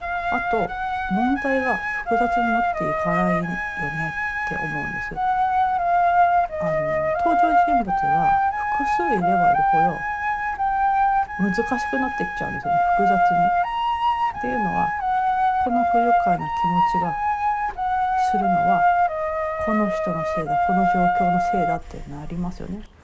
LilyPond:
\new Staff \with { instrumentName = "flute" } { \time 4/4 \tempo 4 = 88 f''4 fis''4 gis''4 f''4 | dis''4 gis''2~ gis''8 fis''8~ | fis''8 f''4 dis''4 f''4 g''8~ | g''8 gis''4 f''8 g''8 gis''4 g''8~ |
g''8 gis''2 f''4. | ais''4 gis''4 fis''4 f''4 | ais''4 gis''4 fis''4 f''4 | dis''2 f''2 | }